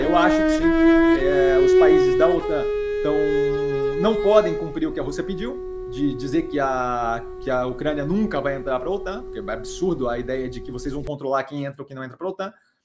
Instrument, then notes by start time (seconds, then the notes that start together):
viola
0.02 D#4
0.61 E4
1.18 F#4
2.40 G#4
4.78 F#4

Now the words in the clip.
Eu acho que sim, é, os países da OTAN tão, não podem cumprir o que a Rússia pediu, de dizer que a, que a Ucrânia nunca vai entrar para a OTAN, porque é absurdo a ideia de que vocês vão controlar quem entra ou quem não entra para a OTAN.